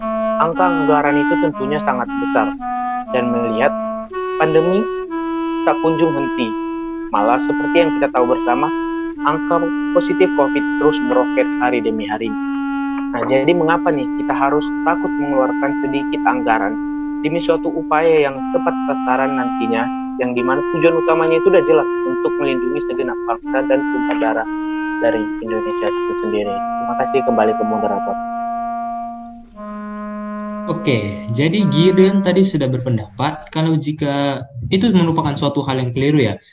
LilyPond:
\new Staff \with { instrumentName = "clarinet" } { \time 4/4 \tempo 4 = 59 a8 cis'8 d'8 gis8 cis'8 b8 a4 | fis'4 e'2 d'4 | e'4 d'2. | cis'4 d'2.~ |
d'2 c'2 | f'2. d'4 | dis'4 f'4 ais2~ | ais4 gis2 g4 | }